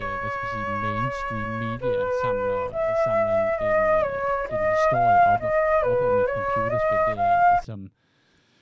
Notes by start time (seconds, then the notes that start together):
0.00 C#5
1.80 B4
2.71 E5
3.58 D#5
4.03 C#5
4.49 D#5
4.93 F5
5.39 D#5
5.82 B4
6.26 C#5
6.69 D#5
7.16 F5